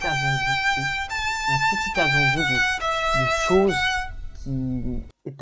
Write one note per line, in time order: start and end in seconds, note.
0.00 1.08 G5
1.09 1.94 A5
1.94 2.36 G5
2.36 2.79 F#5
2.80 3.66 E5
3.67 4.11 F#5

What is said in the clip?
avant-goût. Il y a un petit avant-goût de, de choses qui est